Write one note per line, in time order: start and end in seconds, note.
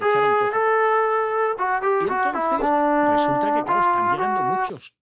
0.01 0.52 G#4
0.52 1.57 A4
1.58 1.81 F#4
1.81 2.08 G4
2.08 2.34 F#4
2.34 2.60 E4
2.61 3.66 D4
3.67 4.17 F4
4.17 4.70 F#4